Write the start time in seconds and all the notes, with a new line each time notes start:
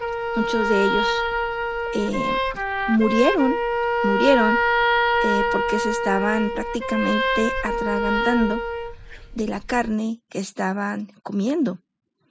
0.00 A#4
2.12 C5
2.55 G4
2.99 C5
3.37 A#4
6.80 C5
7.66 A#4